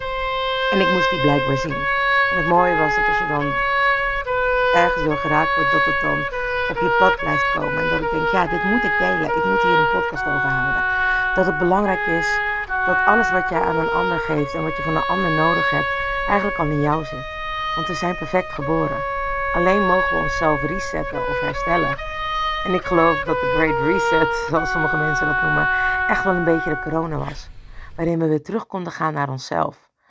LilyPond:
\new Staff \with { instrumentName = "oboe" } { \time 4/4 \tempo 4 = 71 c''2 cis''4 gis'4 | cis''4 b'4 cis''4. b'8 | ais'8 cis''8 b'8 ais'8 gis'4 ais'4 | fis'2 gis'4 fis'4 |
ais'4 cis''2. | dis''2 cis''2~ | cis''4 b'8 cis''8 dis''4 cis''8 b'8 | ais'4 fis'2. | }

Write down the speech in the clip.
En ik moest die blijkbaar zien. En het mooie was dat als je dan ergens door geraakt wordt, dat het dan op je pad blijft komen. En dat ik denk, ja, dit moet ik delen. Ik moet hier een podcast over houden. Dat het belangrijk is dat alles wat jij aan een ander geeft en wat je van een ander nodig hebt, eigenlijk al in jou zit. Want we zijn perfect geboren. Alleen mogen we onszelf resetten of herstellen. En ik geloof dat de Great Reset, zoals sommige mensen dat noemen, echt wel een beetje de corona was. Waarin we weer terug konden gaan naar onszelf.